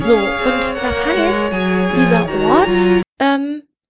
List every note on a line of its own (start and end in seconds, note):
0.00 0.38 C#4
0.00 0.75 G#4
0.00 3.03 C#5
0.00 0.74 F5
0.41 0.77 C4
0.74 1.15 A#3
0.74 1.51 A#4
0.74 1.50 F#5
1.15 1.51 G#3
1.51 1.89 F#3
1.51 2.28 G#4
1.51 2.26 G#5
1.92 2.25 F3
2.25 2.63 D#3
2.25 2.64 F#4
2.25 3.02 A#5
2.64 3.03 F#3
2.64 3.02 F4